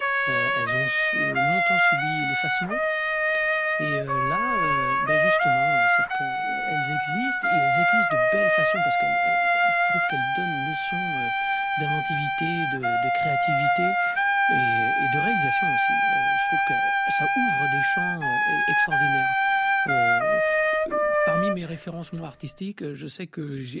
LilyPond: \new Staff \with { instrumentName = "trumpet" } { \time 4/4 \tempo 4 = 89 cis''4 dis''4 f''4 fis''4 | dis''2 cis''4. dis''8 | f''4 fis''2 f''4 | dis''4 f''2 g''4~ |
g''2. f''4~ | f''4 g''2.~ | g''2. gis''4 | g''4. f''8 dis''4 d''4 | }